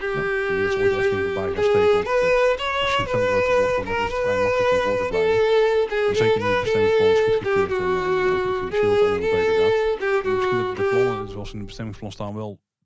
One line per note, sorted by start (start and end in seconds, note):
0.00 1.54 G4
1.56 2.05 G#4
2.05 2.57 B4
2.58 3.06 C#5
3.06 3.83 B4
3.85 4.09 A#4
4.09 5.11 B4
5.11 5.88 A4
5.90 6.15 G#4
6.15 6.39 A4
6.39 6.65 B4
6.65 7.42 A4
7.44 7.69 G4
7.69 8.70 F#4
8.70 9.21 G#4
9.21 9.98 A4
10.00 10.24 G4
10.24 10.75 F#4
10.77 11.28 G4